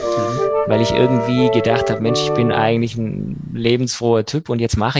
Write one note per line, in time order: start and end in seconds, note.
0.00 0.34 A#3
0.00 0.34 F4
0.00 0.67 D5
0.00 1.34 D5
0.34 0.65 A3
0.34 0.50 G4
0.50 0.67 A4
0.65 1.32 G3
0.65 1.33 A#4
0.65 2.02 E5
1.33 1.98 A3
1.33 1.65 A4
1.33 1.99 C#5
1.65 1.98 G4
1.98 2.65 D3
1.98 2.68 F#4
1.98 2.66 A4
1.98 2.70 D5